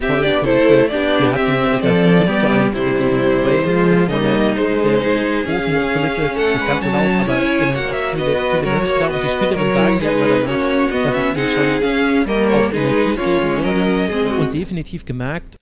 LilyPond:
<<
  \new Staff \with { instrumentName = "violin" } { \time 4/4 \tempo 4 = 132 e''8 d''8 c''4 d''4 e''4 | d''2 c''2~ | c''4 dis''4 c''2 | f''2 fis''4 a''4 |
gis''4 fis''8 e''8 dis''4 cis''4 | dis''4 cis''4 b'4 cis''4 | dis''8 e''8 fis''4 f''4 dis''8 cis''8 | b'4 cis''4 dis''2 | }
  \new Staff \with { instrumentName = "violin" } { \time 4/4 g'4 a'4 g'2 | a'4 g'4 e'2 | f'4 dis'2 gis'4~ | gis'2 a'8 b'8 cis''4~ |
cis''2 b'4 ais'8 cis''8 | b'4 ais'4 gis'4 fis'4~ | fis'4 gis'2 ais'4 | gis'4 f'4 ais'4 gis'8 fis'8 | }
  \new Staff \with { instrumentName = "viola" } { \time 4/4 c'8 d'8 e'4 d'4 c'4~ | c'4 b4 g2 | gis4 ais4 gis4 dis'4 | cis'1 |
e'4 fis'2.~ | fis'4. e'8 dis'4 cis'4 | b8 cis'8 dis'4 cis'4 ais4 | dis'4 cis'2 c'4 | }
  \new Staff \with { instrumentName = "cello" } { \time 4/4 c'8 b8 a4 b4 c'4 | f4 g4 c2 | f4 g4 gis2 | cis'2 a8 gis8 fis4 |
cis'4 ais4 b4 fis8 ais8 | b4 fis4 gis4 ais4 | b4 c'4 cis'4 g4 | gis4 ais8 gis8 fis4 gis4 | }
>>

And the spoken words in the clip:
tollen Kulisse. Wir hatten äh, das 5 zu 1 gegen Wales äh, vor einer äh, sehr großen Kulisse. Nicht ganz so laut, aber immerhin auch viele, viele Menschen da. Und die Spielerinnen sagen ja immer danach, dass es ihnen schon auch Energie geben würde. Äh, und definitiv gemerkt